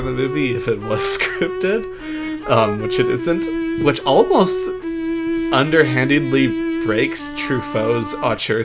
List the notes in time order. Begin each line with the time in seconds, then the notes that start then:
0.00 F#4
0.81 G4
1.18 F#4
2.00 D#4
2.43 G#4
2.79 F#4
3.17 E4
4.00 F#4
4.82 E4
5.61 D#4
6.00 E4
7.18 D4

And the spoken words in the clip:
of the movie, if it was scripted, um, which it isn't, which almost underhandedly breaks Truffaut's auteur